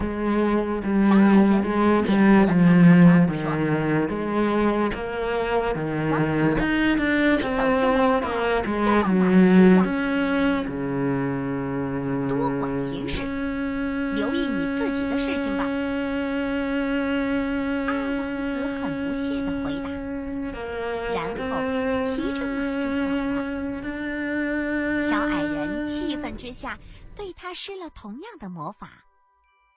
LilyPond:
\new Staff \with { instrumentName = "cello" } { \time 4/4 \tempo 4 = 73 gis4 g4 gis8 g8 f4 | dis4 gis4 ais4 dis4 | dis'8 d'8 c'4 ais8 gis8 fis4 | cis'4 cis2. |
cis'1~ | cis'1~ | cis'4 ais4 c'4 cis'4~ | cis'4 d'2. | }